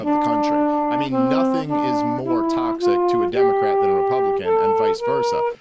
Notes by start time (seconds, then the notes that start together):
0.00 D4
1.08 C4
1.65 D4
2.22 E4
2.77 F4
3.31 G4
4.41 A4
4.97 A#4